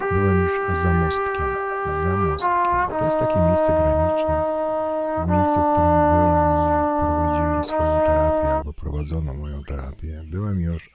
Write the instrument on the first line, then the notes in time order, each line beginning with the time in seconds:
trombone
0.00 G4
2.41 F4
2.89 D#4
5.27 D4
7.68 D#4